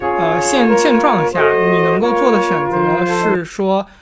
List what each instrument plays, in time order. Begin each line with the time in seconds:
0.00 tuba C#4, horn F4, saxophone G#4, trumpet C#5
0.66 tuba A#3, saxophone A#4
1.31 tuba A3, horn F#4, saxophone C5, trumpet D#5
2.01 tuba A#3, horn F4, saxophone A#4, trumpet C#5
2.70 tuba F3, trumpet C5
3.06 saxophone A4
3.21 horn D#4